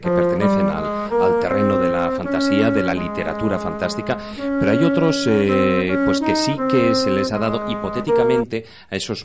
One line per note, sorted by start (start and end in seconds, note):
0.03 0.39 F3
0.39 0.73 G3
0.73 1.09 G#3
1.09 1.46 A#3
1.47 2.20 C4
2.23 2.95 C#4
2.95 4.36 G#3
4.36 5.46 C#4
5.47 5.84 C4
5.87 6.20 C#4
6.20 6.57 D#4
6.57 7.30 C4
7.32 8.05 G#3
8.06 8.43 A#3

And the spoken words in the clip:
que pertenecen al, al terreno de la fantasía, de la literatura fantástica, pero hay otros eh, pues que sí que se les ha dado hipotéticamente a esos